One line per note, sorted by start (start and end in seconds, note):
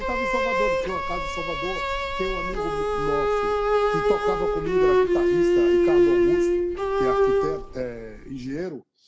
0.00 0.85 C5
0.88 2.54 C#5
2.54 4.65 G#4
4.66 5.06 F#4
5.06 6.75 F4
6.76 7.61 G4